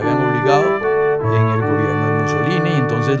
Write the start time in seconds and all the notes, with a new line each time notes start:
0.00 D3 D4 F#4 D5
0.40 G3 G4
0.60 E4
0.79 A3 F#4 A4
1.19 A2 E4 C#5
1.59 D3 F#4 D5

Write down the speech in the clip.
habían obligado en el gobierno de Mussolini y entonces